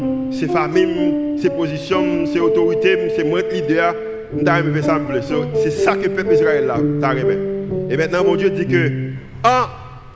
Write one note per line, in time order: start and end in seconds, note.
0.00 0.48 C4
0.48 0.72 F4
0.72 0.96 E4
0.96 1.43 D4
1.43 1.91 C#4
1.92 2.38 D4
2.38 4.30 A3
4.32 4.80 D3
4.82 5.05 D4
5.05 5.29 C#4
5.29 5.52 B3
5.52 5.76 A3
5.76 6.24 G3
6.25 6.73 A3
6.74 7.20 D3
7.20 7.68 G3
7.69 8.17 F#3
8.18 8.66 G3
8.66 9.14 C3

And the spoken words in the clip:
c'est famille, c'est position, c'est autorité, c'est moi leader. C'est ça que le peuple Israël aimé. Et maintenant, mon Dieu dit que, ah,